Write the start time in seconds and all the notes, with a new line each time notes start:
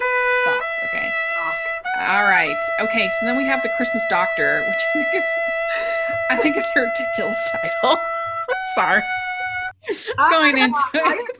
0.00 B4
0.60 E5
1.84 F#5
2.45 E5
8.49 F#5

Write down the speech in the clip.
Socks. Okay. Socks. All right. Okay. So then we have the Christmas Doctor, which I think is, I think is a ridiculous title. Sorry. Going into I it.